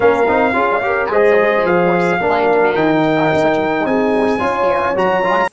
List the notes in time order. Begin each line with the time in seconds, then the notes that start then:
0.00 A#3 C#4 A#4 F5
0.28 C4 D#4
0.53 C#4 F4 G#4
0.82 G4 A#4
1.10 G#3 G#4 C5 D#5
1.64 F3 F5
2.20 A#3 D4 A#4
2.74 D#3 D#4 G5
3.34 D#4
3.85 C4 G#4 G#5
4.39 C#4 F4 C#5
4.95 F#3 F#4 A#5
5.24 F4